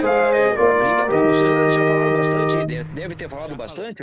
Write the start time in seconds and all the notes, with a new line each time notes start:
0.00 G#3 G#4 C5 F5
0.32 D#5
0.56 A#3 F4 A#4 D5
1.07 D#3 G4 D#5